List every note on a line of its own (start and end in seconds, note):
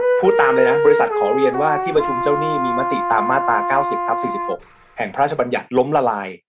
0.00 0.22 B4
0.23 1.09 A#4
1.09 1.53 G#4
1.53 1.96 F#4
1.98 4.59 F4